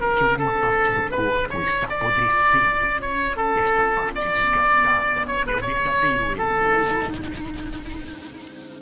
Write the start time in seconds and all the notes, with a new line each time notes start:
0.00 A#4
0.38 A4
1.10 B4
1.49 C#5
1.89 D5
3.01 C#5
3.36 A4
4.15 D5
5.26 C#5
5.46 B4
5.61 C#5
6.37 A4